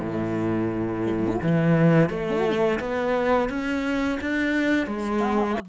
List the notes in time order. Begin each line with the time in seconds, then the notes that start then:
0.00 A2
1.41 E3
2.09 A3
2.79 B3
3.49 C#4
4.21 D4
4.86 G#3